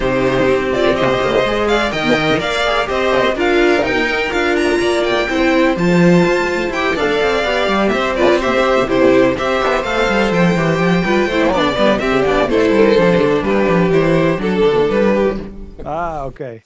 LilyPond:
<<
  \new Staff \with { instrumentName = "violin" } { \time 4/4 \tempo 4 = 125 c''4. d''8 dis''4. f''8 | g''4 f''4 dis''4 f''4 | g''4 f''8 ais''4 g''4. | a''2 g''8 f''4.~ |
f''8 e''8 d''8 e''4 c''4 e''8~ | e''8 f''4 g''2~ g''8 | d''4 e''8 d''8 c''2 | b'4 c''4 a'4 b'4 | }
  \new Staff \with { instrumentName = "violin" } { \time 4/4 g'2 c''4. d''8 | dis''4 d''4 c''4 ais'4~ | ais'2 d''4 c''4~ | c''2~ c''8 d''4.~ |
d''8 c''8 b'8 c''4 g'4 c''8~ | c''2. b'8 c''8 | d''8 b'8 g'4 a'2 | g'2 a'4. g'8 | }
  \new Staff \with { instrumentName = "viola" } { \time 4/4 dis'4. f'8 g'4 gis'4 | ais'4. gis'8 g'4 f'4 | dis'4 f'2 e'4 | f'2 g'8 a'4 g'8~ |
g'4 f'8 g'4 e'4 g'8~ | g'8 a'4. g'4 f'8 e'8 | d'8 b8 c'8 d'8 e'4 d'4~ | d'4 e'4 d'2 | }
  \new Staff \with { instrumentName = "cello" } { \time 4/4 c4 c'4. ais8 gis4 | dis4 ais4 c'4 d'4 | dis'4 d'4 ais4 c'4 | f4 f'4 e'8 d'8 c'8 b8 |
g8 c'2 c4 c'8 | b8 a8 g8 f8 e8 f8 g8 a8 | b8 g8 c'8 b8 a8 g8 f8 d8 | g8 f8 e4 fis8 d8 g4 | }
>>